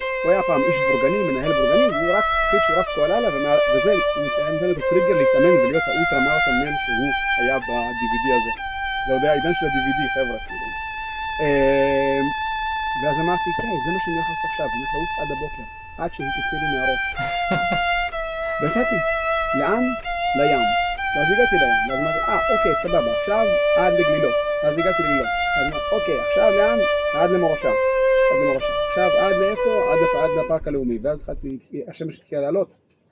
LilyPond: \new Staff \with { instrumentName = "violin" } { \time 4/4 \tempo 4 = 63 c''4. d''8 e''4 d''4~ | d''4 c''4 f''4 g''4 | a''4 g''2 a''4~ | a''1~ |
a''4 g''4 f''4 e''4~ | e''4 f''4 g''4 e''4 | d''2 e''8 f''8 d''4~ | d''4 c''4 d''4 b'4 | }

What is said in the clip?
הוא היה פעם איש בורגני, מנהל בורגני, והוא רץ, החליט שהוא רץ כל הלילה, ומה, וזה נתן לו את הטריגר להתאמן ולהיות האולטרה מרתון מן שהוא היה ב-DVD הזה. זה עוד היה העידן של ה-DVD חבר'ה, כאילו. אה, ואז אמרתי, כן, זה מה שאני הולך לעשות עכשיו, אני הולך לרוץ עד הבוקר, עד שהיא תצא לי מהראש. ויצאתי. לאן? לים. ואז הגעתי לים, ואז אמרתי, אה, אוקיי, סבבה, עכשיו עד לגלילות. אז הגעתי לגלילות. ואז אמרתי, אוקיי, עכשיו לאן? עד למורשה. עד למורשה. עכשיו עד לאיפה? עד, לפ... עד לפארק הלאומי. ואז התחלתי, השמש התחילה לעלות,